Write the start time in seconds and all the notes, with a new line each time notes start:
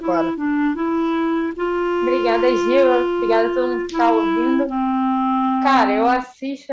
0.00 E4
0.36 D4
0.75 E4
1.55 F4
3.90 E4
4.66 C4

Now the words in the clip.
Clara. Obrigada, Giba. Obrigada a todo mundo que está ouvindo. Cara, eu assisto